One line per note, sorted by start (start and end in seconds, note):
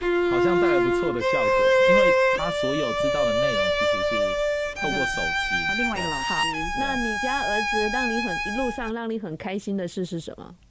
0.01 1.19 F4
1.19 2.37 C5
2.37 4.75 D5
4.75 5.94 G5
5.95 6.53 A#5
6.53 8.91 G#5